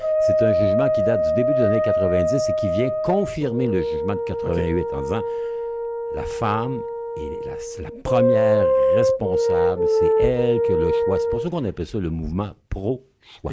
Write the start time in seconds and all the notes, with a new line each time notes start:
0.00 D#5
3.41 A#4
8.05 C5
9.22 A#4
9.76 A4
10.35 A#4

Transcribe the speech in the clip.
C'est un jugement qui date du début des années 90 et qui vient confirmer le jugement de 88 en disant la femme est la, la première responsable, c'est elle qui a le choix. C'est pour ça qu'on appelle ça le mouvement pro-choix.